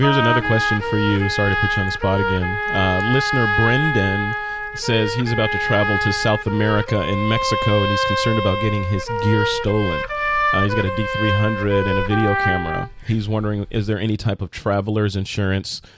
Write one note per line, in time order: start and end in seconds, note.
0.01 0.41 D#4
0.41 0.80 G#4
0.80 1.19 A#4
1.19 1.99 G#4
2.00 2.41 A#4
2.41 4.82 G#4
4.82 5.22 A#4
5.25 6.46 G#4
6.46 6.86 A#4
6.87 9.06 C5
9.06 9.66 A#4
9.67 10.07 C5
10.09 10.68 D5
10.68 10.84 B4
10.84 11.65 C5
11.69 12.09 B4
12.09 12.90 G4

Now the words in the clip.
Here's another question for you. Sorry to put you on the spot again. Uh, listener Brendan says he's about to travel to South America and Mexico, and he's concerned about getting his gear stolen. Uh, he's got a D300 and a video camera. He's wondering, is there any type of traveler's insurance